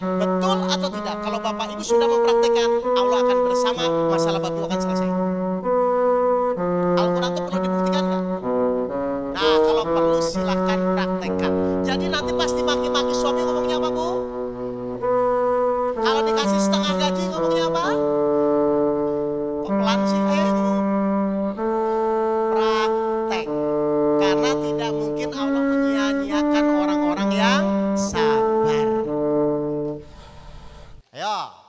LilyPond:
\new Staff \with { instrumentName = "bassoon" } { \time 4/4 \tempo 4 = 64 fis4 gis4 ais4 b4 | e4 fis4 b4 f4 | fis4 b,8 cis8 dis8 e8 fis4 | fis,4 b,2. |
b4 a8 g8 fis8 e8 d4~ | d4 g2 a4~ | a4 d2 cis'4 | d'4 g4 a4 d4 | }